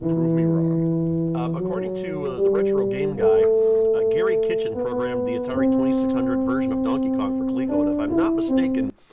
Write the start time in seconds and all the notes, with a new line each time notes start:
0.01 E3
1.58 F#3
2.36 G3
3.17 A3
4.74 B3
5.54 C4
7.69 D4
8.10 E4
8.48 C4